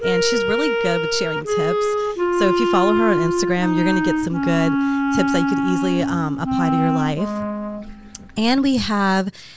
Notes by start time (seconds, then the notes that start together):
0.00 A#4
1.44 G#4
2.16 F4
3.56 D#4
4.29 C#4
6.42 C4
7.12 G#3